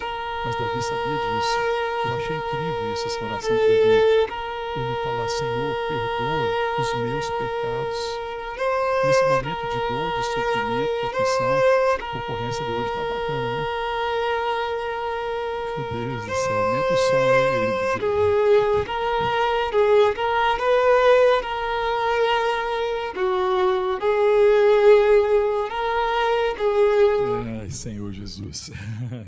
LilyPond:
\new Staff \with { instrumentName = "violin" } { \time 4/4 \tempo 4 = 70 ais'1 | a'4 ais'2.~ | ais'2 c''4 ais'4~ | ais'4 c''4 ais'2~ |
ais'2. c''4~ | c''4 gis'4 ais'4 gis'8 ais'8 | b'4 ais'2 fis'4 | gis'2 ais'4 gis'4 | }